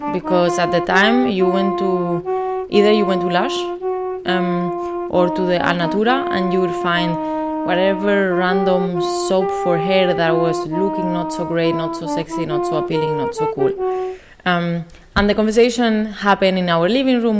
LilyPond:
\new Staff \with { instrumentName = "saxophone" } { \time 4/4 \tempo 4 = 135 d'8 dis'8 f'4 g'4 f'4~ | f'4 fis'4 f'2~ | f'8 fis'4 f'2 dis'8~ | dis'8 cis'8 dis'8 f'2 dis'8~ |
dis'2~ dis'8 f'8 g'4 | f'4 g'2 f'4 | dis'2 e'4 d'8 e'8 | f'4 ais'4 a'8 g'8 fis'4 | }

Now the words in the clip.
Because at the time you went to either you went to Lush um, or to the Alnatura and you would find whatever random soap for hair that was looking not so great, not so sexy, not so appealing, not so cool. Um, and the conversation happened in our living room.